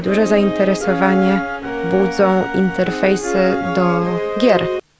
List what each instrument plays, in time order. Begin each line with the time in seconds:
0.00 double bass C4, viola D#4, violin G#4, clarinet D#5
0.80 viola C#4, double bass C#4, clarinet F5
1.62 double bass A#3, violin A#4, clarinet F#5
2.81 double bass C4, viola D#4, violin G#4
3.21 double bass C#4, viola F4, clarinet F5
3.42 viola F#4
3.63 viola G#4, violin C#5
4.01 double bass G#3, violin C5, clarinet D#5
4.44 viola F#4